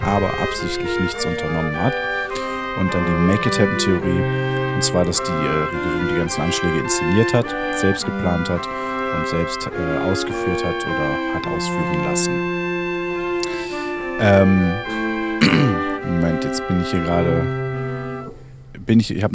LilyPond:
<<
  \new Staff \with { instrumentName = "oboe" } { \time 4/4 \tempo 4 = 105 dis''4 f''2 g''4 | dis''4 d''2 c''4~ | c''4 e''4 f''4 g''4 | a''4 g''4 f''4 e''4~ |
e''4 f''4 g''2 | a''1~ | a''4 g''2 d''4 | e''1 | }
  \new Staff \with { instrumentName = "trumpet" } { \time 4/4 c''4. ais'8 d''2 | c''2 b'4 g'4~ | g'4 c''4. b'8 c''4~ | c''4 d''4 b'4 c''4~ |
c''4 gis'4 cis''4 c''4~ | c''1 | d''2 c''4 g'4~ | g'1 | }
  \new Staff \with { instrumentName = "viola" } { \time 4/4 gis'8 g'8 f'4 ais'8 gis'8 g'4~ | g'4 gis'4 g'8 f'8 dis'4~ | dis'4 g'4 f'4 g'4 | f'4 d'4 g'2~ |
g'4 f'2 e'4 | f'1~ | f'2 e'4 d'4 | c'2. b4 | }
  \new Staff \with { instrumentName = "double bass" } { \time 4/4 gis2 ais4 b4 | c'4 f4 g4 c4~ | c4 c'4 d'4 e'4 | f'4 b4 g4 c'4~ |
c'4 cis'4 ais4 c'4 | f2. f'8 e'8 | d'8 c'8 ais8 b8 a4 b4 | c'2 c2 | }
>>